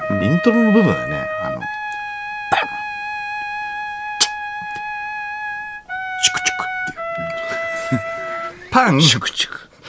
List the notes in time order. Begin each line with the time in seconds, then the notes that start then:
0.00 D#5
1.60 G#5
5.88 F#5
6.96 E5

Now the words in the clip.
イントロの部分だよね。あの、バンチッってシュクチュクっていう。パン、シュクチュク。